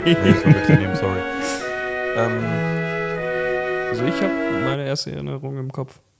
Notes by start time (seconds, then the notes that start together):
0.00 G#3 E4 B4 E5
0.41 D#4 G#5
0.81 A#3 C#4 C#5 F#5
1.58 B3 F#4 B4 D#5
2.39 E3 G#4 E5
3.15 B3 F#4 D#5
3.96 C#4 E4 E5
4.35 A#4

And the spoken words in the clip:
gucken. Nee, das war wirklich daneben, sorry. Ähm, Also ich habe meine erste Erinnerung im Kopf.